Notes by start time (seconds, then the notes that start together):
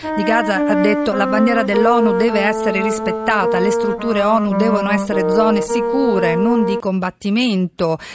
0.03 D#4
0.54 D4
1.10 C4
1.71 A#3
2.26 A3
3.40 A#3
3.97 G#3
4.49 G3
5.09 D#3
5.67 A#3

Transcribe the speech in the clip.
di Gaza ha detto che la bandiera dell'ONU deve essere rispettata, le strutture ONU devono essere zone sicure, non di combattimento.